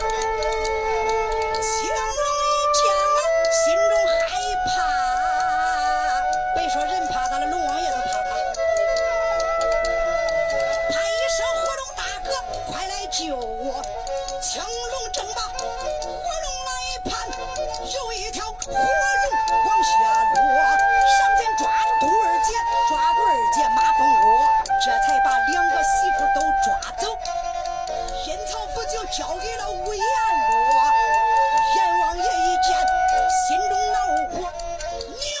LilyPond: \new Staff \with { instrumentName = "flute" } { \time 4/4 \tempo 4 = 56 a'2 d''4 e''4 | fis''1 | e''2. fis''4~ | fis''1~ |
fis''4. g''8 a''4 g''4 | a''4 ais''4 a''4 g''4~ | g''4 fis''2. | a''2 fis''2 | }